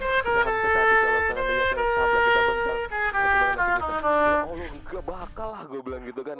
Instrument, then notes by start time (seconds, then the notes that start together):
oboe
0.00 C5
0.24 A#4
0.45 A4
1.35 C5
1.76 A#4
2.91 G#4
3.13 G4
3.57 F4
3.79 D#4
4.01 D4